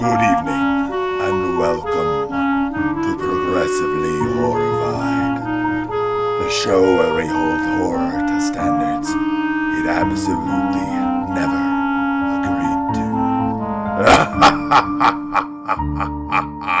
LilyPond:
\new Staff \with { instrumentName = "clarinet" } { \time 4/4 \tempo 4 = 133 ais4 cis'4 fis'2 | gis'4 cis'4 dis'8 e'8 fis'4~ | fis'2 gis'4 cis'4 | dis'4 gis'2 ais'4 |
dis'4. c'8 d'4 ais4 | dis'2. cis'4 | c'4 cis'2.~ | cis'4 c'4 gis2 | }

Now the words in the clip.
Good evening, and welcome to Progressively Horrified, the show where we hold horror to standards it absolutely never agreed to.